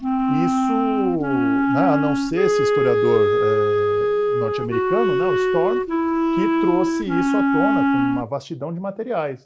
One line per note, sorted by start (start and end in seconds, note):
0.00 1.18 C4
1.18 2.33 C#4
2.33 4.68 G#4
4.68 5.86 F#4
5.87 7.04 E4
7.05 8.22 C#4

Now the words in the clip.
Isso, né, a não ser esse historiador é, norte-americano, né, o Storm, que trouxe isso à tona com uma vastidão de materiais.